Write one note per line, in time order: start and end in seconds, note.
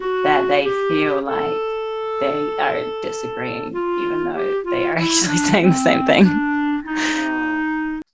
0.00 0.62 F#4
0.62 1.23 G4
1.26 3.72 A4
3.72 4.34 F4
4.34 4.64 G4
4.64 4.95 F4
4.97 5.25 E4
5.25 5.56 D4
5.61 6.21 C4
6.21 6.83 D4
6.83 8.02 D#4